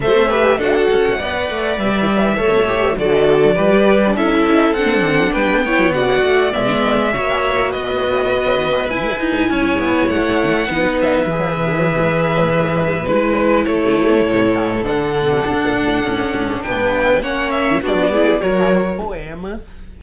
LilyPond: <<
  \new Staff \with { instrumentName = "violin" } { \time 4/4 \tempo 4 = 101 e''4 fis''2 e''4~ | e''4 d''2 e''4 | fis''4 g''4 fis''4 e''4~ | e''4 dis''2 gis''4~ |
gis''4 fis''4. e''4.~ | e''2 b'4 cis''4~ | cis''4 fis''2. | g''4 fis''8 e''8 d''4 cis''4 | }
  \new Staff \with { instrumentName = "violin" } { \time 4/4 c''8 b'8 a'4 d''2 | cis''4 a'4 b'4 a'4~ | a'4 b'8 cis''8 d''2 | cis''4 b'2. |
cis''2 b'2~ | b'2. a'4~ | a'1 | b'4 cis''4 fis'8 gis'8 ais'4 | }
  \new Staff \with { instrumentName = "viola" } { \time 4/4 a'8 g'8 fis'4 b'2 | a'8 g'8 fis'4 g'4 e'4 | d'4. e'8 fis'4 b4 | fis'2. e'4~ |
e'2 dis'4 gis'4~ | gis'2 e'2~ | e'4 d'2.~ | d'4 cis'4 d'8 e'8 fis'4 | }
  \new Staff \with { instrumentName = "cello" } { \time 4/4 a4 d'8 cis'8 b8 a8 g4 | a4 d4 g4 cis'4 | c'4 b4. a8 gis4 | ais4 b2 e'8 dis'8 |
cis'8 b8 a4 b4 e4~ | e2 gis4 a4 | a,4 d4 d'4 cis'4 | b4 ais4 b4 fis4 | }
>>